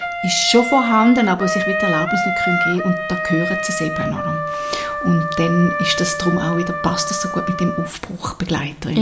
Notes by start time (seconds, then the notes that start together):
0.00 F5
1.39 D#5
2.06 F5
2.77 D#5
4.15 D5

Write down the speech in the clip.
ist schon vorhanden, aber sich mit der Erlaubnis nicht können geben und da gehört es eben. Oder? Und dann ist das darum auch wieder, passt das so gut mit dem Aufbruch Begleiterin.